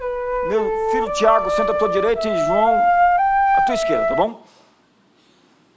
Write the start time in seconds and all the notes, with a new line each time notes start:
0.00 B4
0.54 A4
1.05 D5
2.14 E5
2.64 F5
3.17 G5
3.69 E5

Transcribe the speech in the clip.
meu filho Tiago senta à tua direita e João à tua esquerda, tá bom?